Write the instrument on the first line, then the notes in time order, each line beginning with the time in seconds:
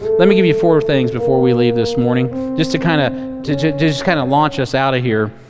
tuba
0.00 A3
1.16 A#3
2.31 C4
3.48 C#4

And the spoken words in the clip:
let me give you four things before we leave this morning, just to kind of to, to, just kind of launch us out of here